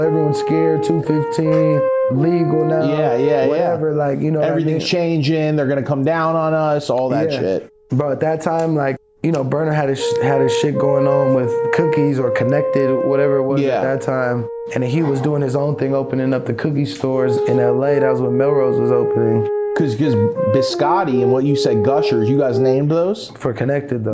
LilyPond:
\new Staff \with { instrumentName = "horn" } { \time 4/4 \tempo 4 = 84 gis'4. ais'8 c''4 f'4 | ais'4 gis'2.~ | gis'1~ | gis'2 ais'4 c''4 |
ais'4 c''2 ais'4~ | ais'1 | gis'4 a'8 gis'2~ gis'8 | ais'8 c''8 f'8 g'8 gis'4. g'8 | }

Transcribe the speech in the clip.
Everyone's scared. 215 legal now. Yeah, yeah, yeah. whatever. Like you know, what I Everything's mean? changing. They're gonna come down on us. All that Yeah. shit. But at that time, like, you know, Berner had his, had his shit going on with cookies or connected, whatever it was Yeah. at that time. And he was doing his own thing, opening up the cookie stores in LA. That was when Melrose was opening Because because biscotti and what you said gushers, you guys named those. for connected, though.